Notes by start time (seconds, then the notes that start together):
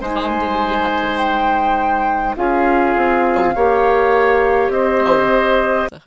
0.00 G#3 D#4 C5 G#5
1.17 G5
2.36 C#4 F4 G#4 F5
2.96 C4
3.55 A#3 G4 C#5
4.69 C4 C5 D#5